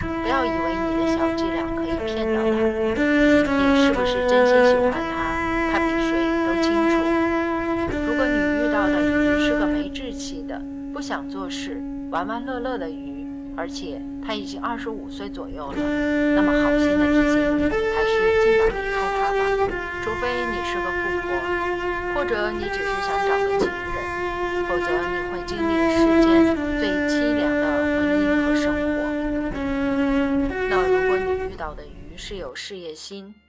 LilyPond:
\new Staff \with { instrumentName = "cello" } { \time 4/4 \tempo 4 = 61 e'2 a4 d'8 cis'8 | b4 e'2. | d'2 cis'2~ | cis'1 |
d'2 a'4 g'4 | f'2. g'4 | f'2 e'4 d'4~ | d'2 cis'4 fis'4 | }